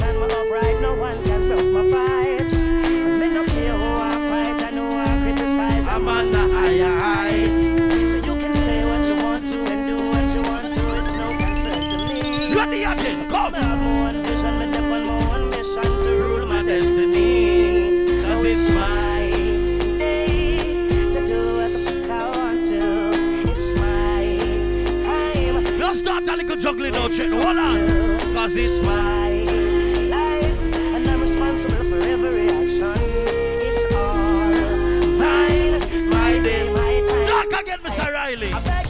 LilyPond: \new Staff \with { instrumentName = "viola" } { \time 4/4 \tempo 4 = 51 a'4 fis'4 e'4 d'4 | cis'4 fis'4 e'4 d'4 | cis'4 d'2~ d'8 cis'8 | d'4 g'4 f'4. e'8 |
f'2. e'4 | f'2. e'4 | f'2 e'4 f'4 | ais'4 e'8 f'4 e'8 gis'4 | }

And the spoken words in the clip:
and my upright. No one can broke my vibes. I me no care who I fight, I know I criticize. I'm on the higher heights. Can say what you want to and do what you want to. It's no concern to me. Ready again, come. I have my own vision, me dep on my own mission to rule my destiny. Cause it's my day to do what the fuck I want to. It's my time. We'll start a little juggling now, Chet. Hold on. Cause it's my life, and I'm responsible for every action. It's all mine. My day, my time. Talk again, Mr. Riley. I beg